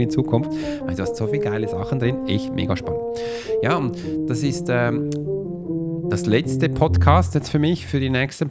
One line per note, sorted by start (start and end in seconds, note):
0.00 0.40 D#3
0.40 0.60 D#4
0.62 0.79 D4
0.79 0.99 C4
1.02 1.21 A#3
1.21 1.61 G#3
1.61 2.02 A#3
2.02 2.83 C4
2.83 3.43 A#3
3.46 3.64 A3
3.64 3.82 G3
3.82 4.02 F3
4.03 4.43 D#3
4.44 4.84 F3
4.85 5.25 D3
5.25 5.43 G3
5.43 5.64 F3
5.64 6.02 E3
6.02 6.42 F3
6.44 6.84 C3
6.85 7.26 F2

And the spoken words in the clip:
in Zukunft, weil du hast so viele geile Sachen drin. Echt mega spannend. Ja, und das ist ähm, das letzte Podcast jetzt für mich für die nächsten